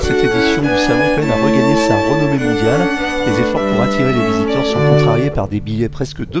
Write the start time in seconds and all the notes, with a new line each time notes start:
0.00 D4 F#4 A4 F#5
0.30 C#4 E4
0.62 B3 D4 B4 G#5
1.17 A3 E4 C#5 A5
2.37 D4 A4 F#5
2.69 C#4
2.96 B3 B4
3.28 A3
3.56 G3 E5
4.12 A3 C#4 A4
4.47 D5
4.71 D3 F#4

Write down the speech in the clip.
cette édition du salon peine à regagner sa renommée mondiale. Les efforts pour attirer les visiteurs sont contrariés par des billets presque deux